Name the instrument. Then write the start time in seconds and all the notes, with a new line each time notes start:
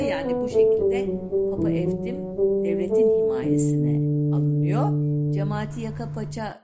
tuba
0.00 C#4
0.24 B3
0.52 A3
0.79 G3
1.05 F#3
1.30 G3
1.57 E3
1.84 F#3
2.36 G3
2.89 A3
3.42 D3